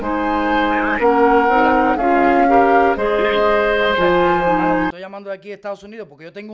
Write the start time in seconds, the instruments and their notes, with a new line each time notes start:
0.00 bassoon G#3, clarinet D#4, oboe C5, flute G#5
0.98 bassoon A#3, clarinet C#4, oboe A#4, flute F#5
1.48 bassoon C4, clarinet D#4
1.96 bassoon C#4, clarinet F4, oboe G#4, flute F5
2.47 clarinet G4, oboe A#4
2.95 bassoon G#3, clarinet G#4, oboe C5, flute D#5
3.95 bassoon F3, clarinet F4, flute G#5
4.44 clarinet D#4